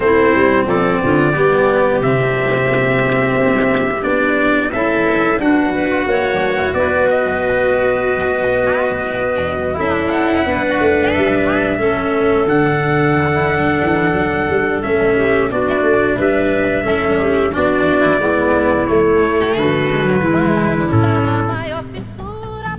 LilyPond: <<
  \new Staff \with { instrumentName = "trumpet" } { \time 4/4 \tempo 4 = 89 c''4 d''2 e''4~ | e''2 d''4 e''4 | fis''2 d''8 dis''4.~ | dis''2~ dis''8 e''8 fis''4~ |
fis''8 e''2 fis''4.~ | fis''2 e''4 d''4 | e''2 d''2 | cis''4 b'2 a'4 | }
  \new Staff \with { instrumentName = "clarinet" } { \time 4/4 e'4 a'8 f'8 g'2~ | g'2. e'4 | d'8 b'8 cis''4 b'2~ | b'2~ b'8 a'4 b'8~ |
b'4. a'2~ a'8~ | a'2~ a'8 g'8 fis'4 | b'4 a'8 g'8 fis'4 e'4~ | e'4 fis'4 e'2 | }
  \new Staff \with { instrumentName = "cello" } { \time 4/4 c'2 b4 c'4~ | c'2 d'4 a'4 | fis'1~ | fis'2~ fis'8 e'4 d'8~ |
d'4. cis'4 d'4.~ | d'2 cis'4 d'4~ | d'4 cis'4 d'4 b4 | a4. gis16 fis16 gis4 cis'4 | }
  \new Staff \with { instrumentName = "tuba" } { \time 4/4 a8 g8 f8 d8 g4 c4~ | c4 c'4 b4 cis'4 | d'4 ais4 b2~ | b2~ b8 cis'4 b8 |
a8 g4 a4 d4.~ | d8 e8 fis8 g8 a4 b8 a8 | g4 a4 b4 gis4 | a4 d4 e4 a,4 | }
>>